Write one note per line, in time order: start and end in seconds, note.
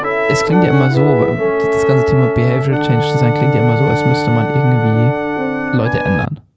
0.00 0.44 C#4
0.00 0.47 E4
0.00 0.90 A4
0.00 0.48 E5
0.47 0.89 D4
0.47 0.68 D4
0.47 0.95 F#5
0.68 0.90 C#4
0.89 1.37 B3
0.89 1.34 E4
0.89 1.36 G#4
0.96 2.71 E5
1.37 2.68 A3
1.37 2.68 C#4
1.37 5.82 A4
2.68 4.90 D3
2.68 6.24 D4
2.68 5.82 F#5
4.91 5.35 D4
5.37 5.81 C4
5.81 6.25 B3
5.81 6.25 B4
5.81 6.25 G#5